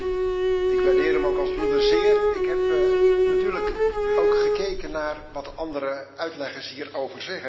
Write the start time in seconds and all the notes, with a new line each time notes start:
0.00 F#4
1.57 G#4
2.35 F#4
3.53 G#4
3.75 A4
3.92 G#4